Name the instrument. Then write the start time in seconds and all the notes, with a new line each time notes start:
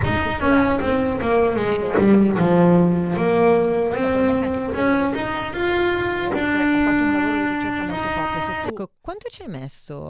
double bass
0.04 D#4
0.40 C#4
0.80 C4
1.21 A#3
1.55 G#3
1.98 G3
2.38 F3
3.16 A#3
3.94 C4
4.74 C#4
5.14 D#4
5.53 F4
6.33 D4
7.89 D#4